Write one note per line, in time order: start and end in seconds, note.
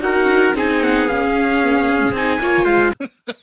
0.00 0.53 D#4
0.00 0.54 F#4
0.00 0.56 A#4
0.00 0.55 F#5
0.53 1.06 C4
0.53 1.08 D#4
0.53 2.41 G#4
0.53 0.83 G#5
0.83 1.08 F#5
1.08 2.14 C#4
1.08 2.12 C#4
1.08 2.14 F5
2.12 2.38 C4
2.12 2.40 D#4
2.12 2.65 G#5
2.40 2.65 A#3
2.40 2.93 F4
2.40 2.64 C#5
2.64 2.92 G#3
2.64 2.91 C5
2.64 2.91 F5